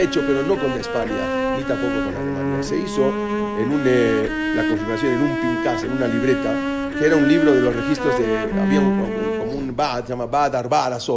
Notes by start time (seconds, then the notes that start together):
0.00 C#4
0.56 C4
0.80 A#3
1.08 C4
1.62 C#4
2.13 C#3
2.65 G#3
3.71 C#4
4.26 D#4
4.77 E4
5.85 C#4
6.92 D4
7.74 C#4
7.97 B3
8.21 A3
8.51 G3
9.04 A3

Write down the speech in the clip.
hecho, pero no con España, ni tampoco con Alemania. Se hizo en un, eh, la confirmación en un pincas, en una libreta, que era un libro de los registros de, había un, como un Bad, se llama Bad Arba